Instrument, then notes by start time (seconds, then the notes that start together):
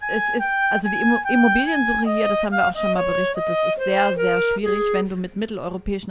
clarinet
0.00 G#5
0.39 G5
0.83 G#5
1.24 G5
1.65 G#5
2.05 D#5
2.51 F5
2.74 D#5
2.95 C#5
3.35 D#5
3.77 C5
4.16 A#4
4.62 G#4